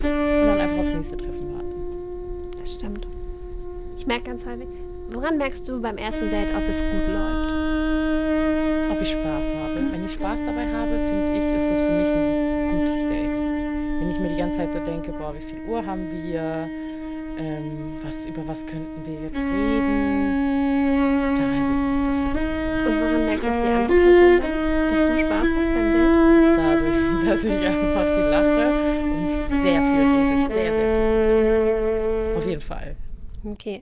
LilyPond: \new Staff \with { instrumentName = "viola" } { \time 4/4 \tempo 4 = 59 d'4 f'2.~ | f'2 dis'2~ | dis'2 d'2~ | d'2. dis'4~ |
dis'2. cis'4~ | cis'2 dis'4 ais8 f'8 | dis'4 e'2 d'4~ | d'4 cis'4 a2 | }